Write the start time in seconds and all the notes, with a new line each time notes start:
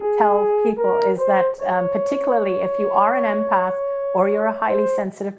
0.00 G#4
0.77 A#4
1.17 C5
1.58 C#5
4.66 C5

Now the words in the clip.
tell people is that um, particularly if you are an empath or you're a highly sensitive